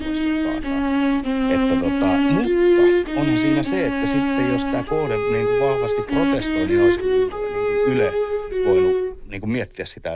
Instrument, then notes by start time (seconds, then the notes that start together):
viola
0.00 D#4
0.63 C#4
1.23 C4
1.83 C#4
2.43 F4
3.07 D#4
3.64 C#4
4.87 G#4
6.08 C#4
6.39 D#4
6.68 F4
6.99 F#4
7.31 G#4
8.51 F#4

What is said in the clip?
voisi sen kaataa. Että tota, mutta onhan siinä se, että sitten jos tämä kohde niin kuin vahvasti protestoi, niin olisi niin kuin Yle voinut niin kuin miettiä sitä,